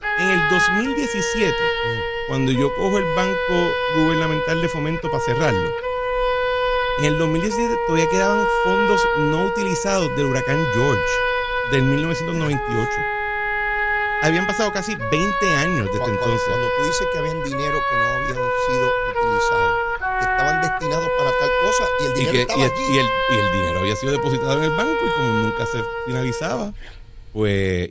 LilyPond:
\new Staff \with { instrumentName = "oboe" } { \time 4/4 \tempo 4 = 72 gis'4 ais'2 b'4~ | b'2 ais'4 b'4~ | b'4 ais'2. | b'2. gis'4~ |
gis'2 cis''4 b'4~ | b'4 cis''4 b'4 ais'4 | fis'4 b'2 c''4~ | c''4 ais'2. | }